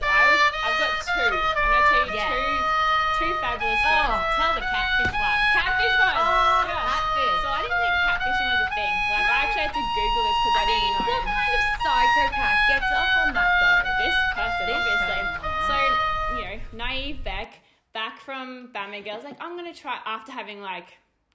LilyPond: \new Staff \with { instrumentName = "oboe" } { \time 4/4 \tempo 4 = 117 d''4 dis''4 f''8 dis''8 d''4 | dis''2. gis''4 | e''4 fis''4 gis''4 fis''4 | e''4 dis''2 f''4 |
fis''4 gis''2 ais''4~ | ais''2 gis''4 ais''4 | gis''4 fis''4 f''4 fis''4 | f''2 dis''2 | }